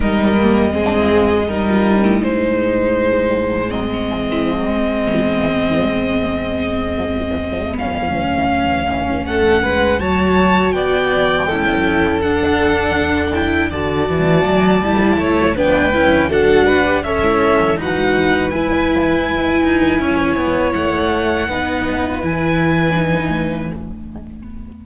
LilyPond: <<
  \new Staff \with { instrumentName = "violin" } { \time 4/4 \tempo 4 = 81 dis''2. c''4~ | c''4 dis''2.~ | dis''2~ dis''8 f''4.~ | f''8 fis''4 a''4 g''4.~ |
g''8 fis''4. g''8 a''4.~ | a''4 g''4 fis''4 e''4 | fis''4 gis''2. | fis''2 gis''2 | }
  \new Staff \with { instrumentName = "violin" } { \time 4/4 ais'4 gis'4 ais'4 gis'4~ | gis'1~ | gis'1~ | gis'8 a'8 b'8 cis''4 d''4 a'8~ |
a'2~ a'8 d''4.~ | d''8 cis''8 b'4 a'8 b'8 cis''4 | b'2. cis''4~ | cis''4 b'2. | }
  \new Staff \with { instrumentName = "viola" } { \time 4/4 dis'8 ais8 c'4 dis'2~ | dis'4 c'2.~ | c'2~ c'8 cis'4.~ | cis'4. fis'2 e'8~ |
e'8 d'4. e'8 fis'4. | e'4 d'8 e'8 fis'8. g'16 a'4 | fis'4 e'2.~ | e'4 dis'4 e'4 dis'4 | }
  \new Staff \with { instrumentName = "cello" } { \time 4/4 g4 gis4 g4 gis4~ | gis1~ | gis2~ gis8 cis'4.~ | cis'8 a8 gis8 fis4 b4 cis'8~ |
cis'8 d'2 d8 e8 fis8 | g8 a8 b8 cis'8 d'4 cis'4 | dis'4 e'4. dis'8 cis'8 b8 | a4 b4 e2 | }
>>